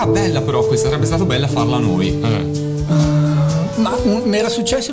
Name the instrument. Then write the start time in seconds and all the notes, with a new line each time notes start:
tuba
0.02 A2
0.51 A3
0.97 A2
1.49 D3
2.88 D4
3.35 C#4
3.89 B3
4.38 A#3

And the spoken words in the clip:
ah bella però questa, sarebbe stato bella farla noi. Ma un- mi era successo